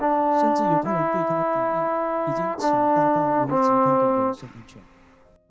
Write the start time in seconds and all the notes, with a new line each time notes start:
0.00 D4
0.84 E4
2.61 D4
3.49 C4